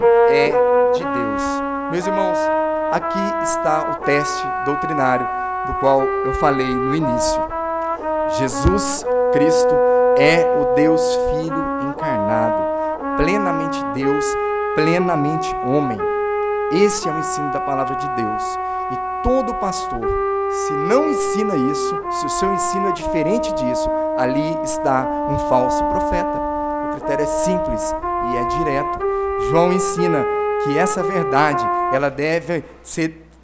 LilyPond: \new Staff \with { instrumentName = "trombone" } { \time 4/4 \tempo 4 = 60 ais8 b8 cis'4 dis'4 e'4 | fis'2 g'4 dis'8 e'8 | dis'8 cis'8 b2~ b8 cis'8 | dis'4 cis'4 gis'4 fis'4 |
gis'4 fis'2. | g'2 f'4 dis'4~ | dis'4 d'2 dis'4 | f'4 g'4 gis'4 g'8 f'8 | }